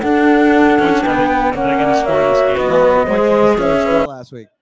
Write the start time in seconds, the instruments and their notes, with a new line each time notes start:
0.00 clarinet D4, cello D4, horn A4, flute F#5
0.78 cello C#4
1.02 cello B3, horn B4, flute G5
1.53 cello A#3, clarinet C#4, horn C#5, flute F#5
1.78 horn D5
2.03 clarinet F#4, horn C#5, flute E5
2.54 cello B3, horn B4, flute D#5
3.05 cello G#3, clarinet G#4, horn C5
3.57 cello C#4, horn C#5, flute E5
3.84 horn B4